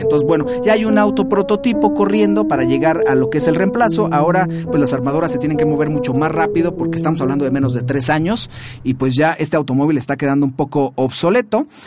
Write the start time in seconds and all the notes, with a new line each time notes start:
0.00 A3
0.42 B3
0.87 C4
1.29 C#4
1.72 D4
2.11 D#4
2.55 E4
2.95 A3
3.39 B3
3.81 E3
4.66 B3
5.06 C#4
5.27 B3
5.53 A#3
5.92 B3
6.12 A#3
6.31 G#3
6.55 F#3
6.76 E3
7.19 F#3
7.61 B2